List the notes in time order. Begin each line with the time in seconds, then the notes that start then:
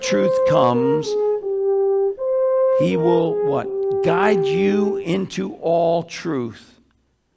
0.00 C5
0.72 A#4
1.03 G#4
1.41 G4
2.17 C5
2.90 A#4
3.24 G#4
3.61 G4